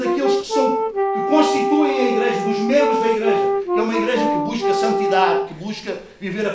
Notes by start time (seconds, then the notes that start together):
0.00 F4
0.19 G4
0.48 A4
0.92 G4
2.75 A4
3.20 G4
3.63 F4
3.87 E4
4.11 D4
4.58 G4